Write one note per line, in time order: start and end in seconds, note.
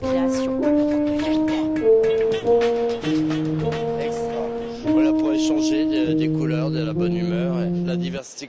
0.02 0.61 C4
0.61 1.21 D4
1.21 1.81 D#4
1.81 2.42 A3
2.44 3.02 A#3
3.02 3.61 D#3
3.61 4.82 A#3
4.84 6.04 D#4
6.04 6.94 D#3
6.94 8.15 F3